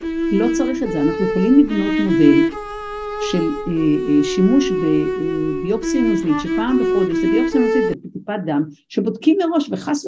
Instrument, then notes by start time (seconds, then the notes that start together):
viola
0.02 E4
0.85 A4
1.69 D#4
2.08 E4
2.51 G#4
3.77 F#4
5.82 E4
6.28 D4
6.45 E4
6.68 F#4
7.11 E4
7.52 A4